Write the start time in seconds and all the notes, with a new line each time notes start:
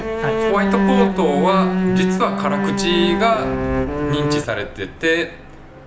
0.00 A3
0.55 G3
1.10 F#3
2.21 G3
3.34 C3
3.87 D3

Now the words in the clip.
はい。ホワイトポートは実は辛口が認知されててうん